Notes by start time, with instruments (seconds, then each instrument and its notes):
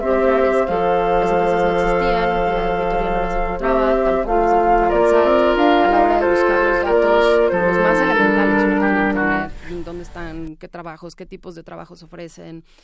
0.00 bassoon C4, clarinet G4, oboe C5, flute E5
0.65 bassoon F3, clarinet A4, flute F5
3.59 bassoon C4, clarinet G4, flute E5
4.25 bassoon A3, clarinet F4, flute F5
4.87 bassoon A#3, oboe A#4, flute D5
5.23 bassoon C4
5.55 bassoon D4, flute F5
5.90 bassoon D#4
6.19 bassoon F4, oboe A4, flute C5
6.85 bassoon A#3, oboe A#4, flute D5
7.48 bassoon F3, oboe A4, flute C5
7.84 clarinet D#4
8.13 bassoon G3, clarinet D4, flute A#4
8.80 oboe G4
9.15 oboe F#4